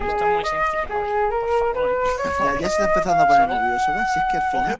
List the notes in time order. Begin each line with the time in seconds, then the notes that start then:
0.00 G#4
0.42 D#5
0.89 G#4
1.30 A#4
1.74 B4
2.17 C#5
2.61 D#5
3.06 F5
3.47 F#5